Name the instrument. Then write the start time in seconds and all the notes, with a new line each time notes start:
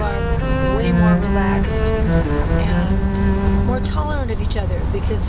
cello
0.00 A#3
0.40 C4
0.81 F3
1.23 G3
1.66 A3
2.06 E3
2.25 D3
2.46 E3
2.68 F3
2.86 G3